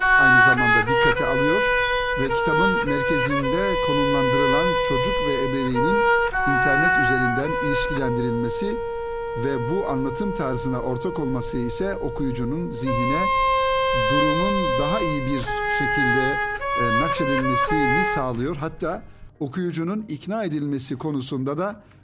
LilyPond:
\new Staff \with { instrumentName = "oboe" } { \time 4/4 \tempo 4 = 105 fis'4 gis'8 ais'8 b'2 | ais'4 b'8. cis''16 b'2~ | b'2 ais'4 fis'4~ | fis'4 b'4 ais'2~ |
ais'1~ | ais'2~ ais'8 c''4.~ | c''2. gis'4~ | gis'4 cis''4 c''8 cis''8 gis'4 | }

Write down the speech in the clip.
aynı zamanda dikkate alıyor ve kitabın merkezinde konumlandırılan çocuk ve ebeveynin internet üzerinden ilişkilendirilmesi ve bu anlatım tarzına ortak olması ise okuyucunun zihnine durumun daha iyi bir şekilde e, nakşedilmesini sağlıyor. Hatta okuyucunun ikna edilmesi konusunda da